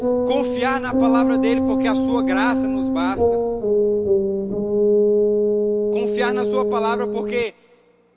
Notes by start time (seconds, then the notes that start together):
0.00 B3
0.91 C4
3.17 A#3
3.61 G#3
4.05 G3
4.51 G#3